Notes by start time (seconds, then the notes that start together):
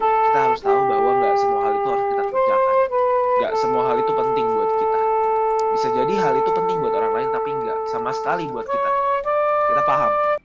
0.00 A4
0.62 G4
2.32 C5
2.88 B4
3.47 A4
8.65 C#5
9.23 D5